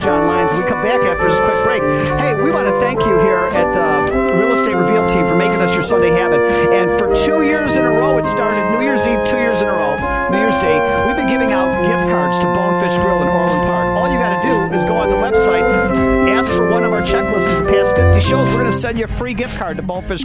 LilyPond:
<<
  \new Staff \with { instrumentName = "trumpet" } { \time 4/4 \tempo 4 = 102 d''1~ | d''4 c''4 d''4 e''4 | f''2 d''2 | dis''2 c''4 gis''4~ |
gis''4. g''2 gis''8~ | gis''8 a''2.~ a''8~ | a''4 g''4 f''4 e''4 | d''8 e''16 f''16 e''4 d''4 c''4 | }
  \new Staff \with { instrumentName = "horn" } { \time 4/4 a'4 b'4 c''2 | b'4 a'4 g'2 | a'2 f'2 | dis'4 g'4 gis'4 c''4~ |
c''4 cis''2 c''4~ | c''1~ | c''4 b'4 a'4 g'4 | a'4 g'4. f'8 e'4 | }
  \new Staff \with { instrumentName = "trombone" } { \time 4/4 fis'4. g'8 a'4 g'8 fis'8 | g'8 f'8 e'4 d'4 c'4~ | c'2 ais2~ | ais4 dis'2.~ |
dis'4 f'2 e'4 | f'1~ | f'4 d'4 c'2~ | c'2 b4 g4 | }
  \new Staff \with { instrumentName = "tuba" } { \time 4/4 d'8 cis'8 b4 fis4 d4 | g4 a4 b4 c'4 | f2 ais2 | g4 dis4 gis2~ |
gis4 cis'8 c'8 ais4 c'4 | f1~ | f8 e8 f8 g8 a8 b8 c'4 | f4 g8 f8 g8 f,8 c4 | }
>>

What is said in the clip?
John Lyons when we come back after this quick break. Hey, we want to thank you here at the Real Estate Reveal team for making us your Sunday habit. And for two years in a row, it started New Year's Eve, two years in a row, New Year's Day. We've been giving out gift cards to Bonefish Grill in Orland Park. All you got to do is go on the website, ask for one of our checklists of the past 50 shows. We're going to send you a free gift card to Bonefish